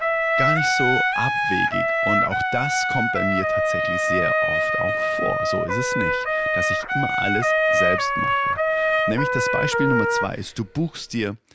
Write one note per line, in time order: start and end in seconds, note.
0.00 0.56 E5
0.56 1.12 F#5
1.12 1.70 G#5
1.71 2.28 E5
2.30 3.15 F#5
3.15 3.42 E5
3.42 5.68 D#5
5.68 6.25 B4
6.25 6.82 D#5
6.88 7.42 F#5
7.42 7.97 D#5
7.97 8.55 C#5
8.56 9.14 D#5
9.16 9.71 B4
9.71 10.28 A#4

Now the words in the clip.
gar nicht so abwegig und auch das kommt bei mir tatsächlich sehr oft auch vor. So ist es nicht, dass ich immer alles selbst mache. Nämlich das Beispiel Nummer zwei ist, du buchst dir